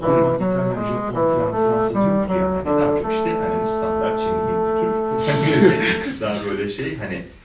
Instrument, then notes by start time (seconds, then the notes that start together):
bassoon
0.00 E3
0.39 F#3
0.74 G#3
1.13 E3
1.51 A3
1.94 G3
2.27 F#3
2.64 D3
3.02 A3